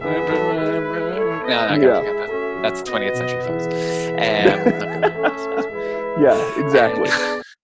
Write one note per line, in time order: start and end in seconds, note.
0.00 0.25 E3
0.00 0.56 B3
0.00 0.28 G#4
0.00 0.57 E5
0.29 0.58 F#3
0.29 0.56 A4
0.56 1.14 G#3
0.56 2.27 E4
0.56 1.11 B4
0.56 1.14 B4
1.11 1.41 A3
1.11 1.69 A4
1.11 1.43 C#5
1.41 1.70 B3
1.41 1.72 D#5
1.70 1.98 C#4
1.70 2.29 G#4
1.70 2.86 E5
2.00 2.26 G#3
2.26 2.55 A3
2.26 2.86 C#4
2.26 3.44 F#4
2.56 2.85 F#3
2.86 3.13 B3
2.86 5.14 B3
2.86 3.42 D#5
3.13 3.42 B2
3.42 5.13 E3
3.42 5.15 G#4
3.42 6.28 E5
5.13 5.69 A3
5.13 5.72 C#4
5.13 5.71 A4
5.69 6.26 G#3
5.69 6.82 E4
5.69 6.29 B4
6.27 6.84 A3
6.27 7.13 A4
6.27 6.84 C#5
6.82 7.42 B3
6.82 7.39 D4
6.82 7.41 D5
7.13 7.42 G#4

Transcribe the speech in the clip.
No, no, I yeah. that. That's 20th Century Fox. Um, yeah, exactly.